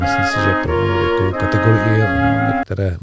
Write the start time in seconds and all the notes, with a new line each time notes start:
0.00 C#4 G#4 F5
0.31 C4 D#4 D#5
0.66 A#3 F4 A#4 C#5
1.30 C4 D#4 G#4 D#5
2.00 C#4 F5
2.36 C4